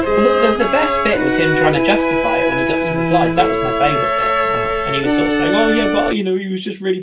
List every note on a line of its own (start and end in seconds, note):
0.00 0.58 G#3
0.00 1.15 G#4
0.00 0.56 C5
0.00 0.59 D#5
0.58 1.13 C#4
0.58 1.15 C#5
0.58 1.12 E5
1.12 1.70 D#4
1.12 1.71 F#4
1.12 3.35 B4
1.12 1.68 F#5
1.71 3.89 E4
1.71 2.82 E4
1.71 3.36 G#5
2.82 3.36 E3
3.35 5.02 A3
3.35 5.02 C#5
3.35 5.02 E5
3.89 6.12 A4
5.02 6.13 D4
5.02 6.13 D5
5.02 6.13 F#5